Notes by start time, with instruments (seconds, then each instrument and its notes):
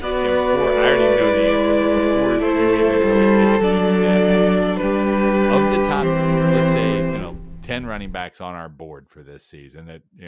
0.00 cello B3, viola F#4, violin B4 D5
0.58 cello A3
1.20 cello G#3, viola E4
2.38 cello A3, violin A4 C5
3.03 cello G3
3.59 cello F#3, viola D4, violin D5
4.76 cello G3, violin G4 B4
5.99 cello E3, viola C4, violin C5